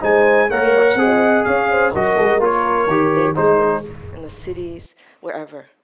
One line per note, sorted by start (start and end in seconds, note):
0.00 0.50 G#3
0.00 0.48 D#4
0.00 0.48 C5
0.00 0.50 G#5
0.48 0.95 A#3
0.48 0.97 A#4
0.48 0.96 C#5
0.48 1.44 F#5
0.95 1.43 C4
0.95 1.93 G#4
0.95 1.45 D#5
1.44 1.94 C#4
1.44 1.69 C#5
1.44 1.92 F5
1.70 1.92 C5
1.92 2.18 F#3
1.92 2.40 F#4
1.92 3.36 A#4
1.92 2.43 D#5
2.19 2.39 G#3
2.39 2.86 A#3
2.39 2.88 F4
2.39 3.36 C#5
2.86 3.34 D#3
2.86 3.35 G4
3.35 3.85 G#3
3.35 3.83 D#4
3.35 3.86 G#4
3.35 3.84 C5